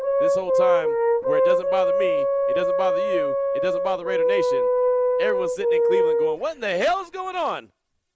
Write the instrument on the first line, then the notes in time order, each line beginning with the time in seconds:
horn
0.00 C#5
0.46 C5
0.82 A#4
1.23 C5
1.61 C#5
4.01 B4
5.60 A#4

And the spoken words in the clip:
this whole time, where it doesn't bother me, it doesn't bother you, it doesn't bother Raider Nation. Everyone's sitting in Cleveland going, "What in the hell is going on?"